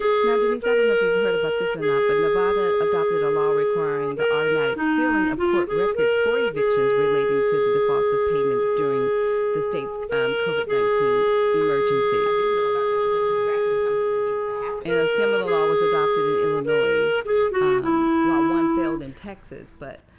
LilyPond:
\new Staff \with { instrumentName = "clarinet" } { \time 4/4 \tempo 4 = 101 gis'4 ais'2 gis'4~ | gis'2. ais'4 | dis'4 f'8 gis'8 ais'4 gis'4~ | gis'1~ |
gis'4 ais'4 gis'2~ | gis'1~ | gis'4 ais'4 gis'2 | ais'4 gis'8 fis'8 e'2 | }